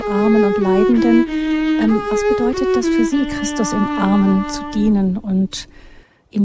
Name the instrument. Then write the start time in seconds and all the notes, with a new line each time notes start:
viola
0.00 G#4
0.61 F#4
0.97 E4
1.27 D#4
1.88 G#4
2.53 F#4
2.83 E4
3.11 D4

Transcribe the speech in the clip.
Armen und Leidenden. Ähm, was bedeutet das für Sie, Christus im Armen zu dienen und ihm